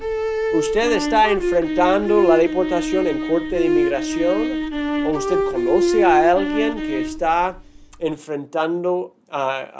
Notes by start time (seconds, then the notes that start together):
0.00 A4
0.81 D4
1.23 G4
1.40 F4
1.63 D#4
2.04 F4
2.43 D#4
3.53 F4
3.93 D#4
4.71 D4
5.14 G4
5.54 F4
6.35 D4
6.75 D#4